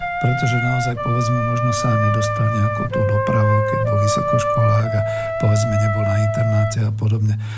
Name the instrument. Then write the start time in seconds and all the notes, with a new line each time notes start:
flute
0.00 F5
0.95 D5
2.90 C5
3.84 D5
4.82 E5